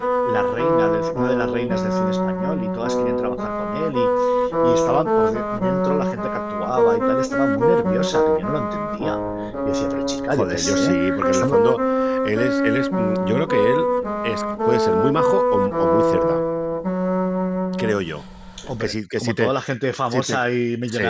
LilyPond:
\new Staff \with { instrumentName = "bassoon" } { \time 4/4 \tempo 4 = 107 b4 e4 b,4 fis4~ | fis4 b,4 gis4 b4 | e4 a8 gis8 fis4 gis4 | ais8 c'8 cis'8 ais8 fis8 dis8 gis4 |
gis,4 cis2 cis'4 | c'8 ais8 c'4 cis'4 fis4 | b4 gis4 a4 b4 | e2 fis2 | }